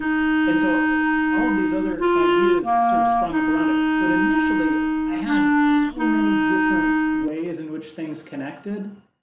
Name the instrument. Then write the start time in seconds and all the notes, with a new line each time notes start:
clarinet
0.00 D#4
1.98 F4
2.62 A#3
3.29 D#4
5.24 D4
5.97 D#4